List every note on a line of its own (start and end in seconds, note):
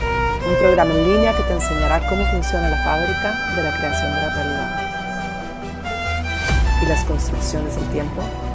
0.00 0.39 A#4
0.40 0.78 C5
0.78 1.58 D5
1.60 2.00 E5
2.01 2.41 F5
2.41 5.83 G5
5.83 6.23 F5
6.23 6.63 G5
6.65 7.05 A5